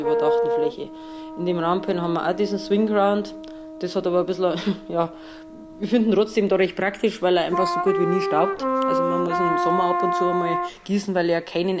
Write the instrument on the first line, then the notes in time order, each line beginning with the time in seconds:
trombone
0.00 A#3
0.70 D#4
7.51 F4
7.86 G4
8.59 C4
9.29 F4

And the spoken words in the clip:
überdachten Fläche. In dem Rampen haben wir auch diesen Swingground. Das hat aber ein bisschen, ja, wir finden trotzdem da recht praktisch, weil er einfach so gut wie nie staubt. Also man muss ihn im Sommer ab und zu mal gießen, weil er keinen